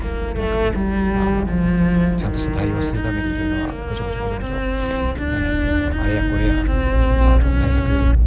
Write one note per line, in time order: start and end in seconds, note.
0.01 0.35 A#3
0.35 0.72 A3
0.75 1.45 G3
1.45 2.20 F3
2.23 2.95 D#3
2.95 3.69 D#4
3.69 4.41 A#3
4.41 5.15 C4
5.18 5.92 D4
5.92 6.66 D#4
6.67 7.41 C4
7.41 8.15 C#4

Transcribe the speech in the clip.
なんかね、あのちゃんとした対応するためにいろいろごちょごちょごちょごちょ、えーと、あれやこれやあの対策